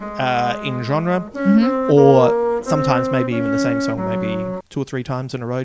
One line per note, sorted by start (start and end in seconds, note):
0.00 1.30 G#3
1.34 1.60 C#4
1.60 1.93 C4
1.95 2.61 A#3
2.65 3.30 C4
3.30 3.96 C#4
3.96 4.61 F#3